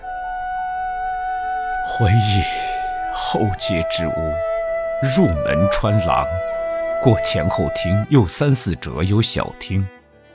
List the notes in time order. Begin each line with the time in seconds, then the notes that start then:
0.00 F#5
3.59 E5
5.34 D5
5.82 E5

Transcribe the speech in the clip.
回忆后街之屋，入门穿廊，过前后厅，又三四折有小厅。